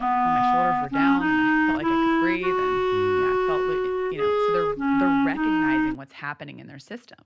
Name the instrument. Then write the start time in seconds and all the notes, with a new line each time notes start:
clarinet
0.00 B3
0.90 C#4
1.19 D#4
1.80 E4
2.39 F#4
4.15 G#4
4.76 C#4
5.33 D#4